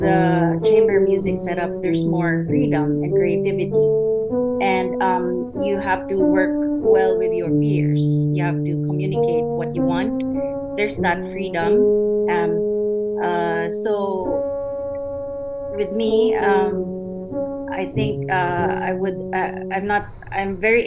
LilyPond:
\new Staff \with { instrumentName = "tuba" } { \time 4/4 \tempo 4 = 97 e4 a8 g8 fis4 e4 | d4 g4 a4 b4~ | b4 cis'4 d'4 a4 | d2~ d8. ais4 c'16~ |
c'8. cis'4 fis4 gis4~ gis16~ | gis2. cis'4~ | cis'2 a8 gis8 fis4 | cis'4 cis4 fis2 | }